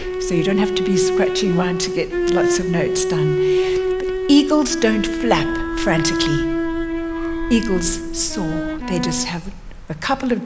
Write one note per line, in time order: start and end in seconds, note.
0.00 2.07 F#4
2.11 2.60 F4
2.60 4.67 F#4
4.67 8.28 E4
8.28 8.79 D#4
8.79 9.31 B3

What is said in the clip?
so you don't have to be scratching around to get lots of notes done. But eagles don't flap frantically. Eagles soar. They just have a couple of